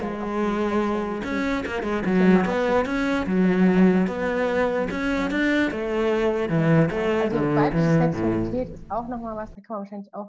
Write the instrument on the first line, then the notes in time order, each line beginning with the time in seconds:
cello
0.00 G#3
1.23 C#4
1.65 A#3
1.82 G#3
2.05 F#3
2.45 B3
2.85 C#4
3.26 F#3
4.07 B3
4.90 C#4
5.30 D4
5.71 A3
6.48 E3
6.90 A3
7.30 D3
7.72 E3
8.13 A2